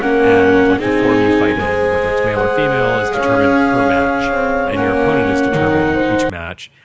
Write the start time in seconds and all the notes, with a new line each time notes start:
0.00 A#3 C#4 A#4 F#5
0.77 C4 D#4 G#4 G#5
1.58 G#3 G#4 C5
2.35 F#5
3.12 C#4 C#5 F5
4.31 C4
4.72 A#3 C#4 F#5
5.51 D#3 D#4
5.93 C5